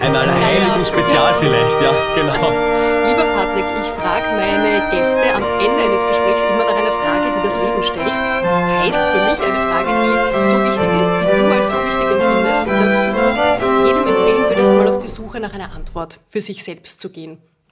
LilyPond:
<<
  \new Staff \with { instrumentName = "violin" } { \time 4/4 \tempo 4 = 128 dis''2 d''4 dis''4~ | dis''4 f''2.~ | f''8 g''2~ g''8 gis''8 ais''8~ | ais''1~ |
ais''4 g''4 a''4 g''4 | e''4 f''4 e''4 d''4~ | d''4 e''4 f''4 g''4 | f''4 e''4 d''2 | }
  \new Staff \with { instrumentName = "violin" } { \time 4/4 ais'1~ | ais'1~ | ais'2~ ais'8 c''4 d''8~ | d''1~ |
d''4 c''2 d''4 | c''1 | b'4 c''2 b'4 | c''8 d''8 g'4 a'4 g'4 | }
  \new Staff \with { instrumentName = "trombone" } { \time 4/4 g'2 f'4 g'4~ | g'4 d'2.~ | d'8 dis'2. f'8~ | f'1~ |
f'4 e'4 f'4 d'4 | g'4 f'4 g'4 a'4 | g'2 c'8 d'8 e'4~ | e'8 d'8 c'2 b4 | }
  \new Staff \with { instrumentName = "double bass" } { \time 4/4 dis8 f8 g8 gis8 ais4 dis4~ | dis4 ais2.~ | ais8 dis'4 d'4 c'4 ais8~ | ais2. d'4 |
ais4 c'4 f4 b4 | c'4 a4 g4 f4 | g4 c'4 a4 g4 | a8 b8 c'4 fis4 g4 | }
>>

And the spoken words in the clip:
Ein Allerheiligen Spezial ja. vielleicht, ja, genau. Lieber Patrick, ich frage meine Gäste am Ende eines Gesprächs immer nach einer Frage, die das Leben stellt heißt für mich eine Frage, die so wichtig ist, die du als so wichtig empfindest, dass du jedem empfehlen würdest, mal auf die Suche nach einer Antwort für sich selbst zu gehen.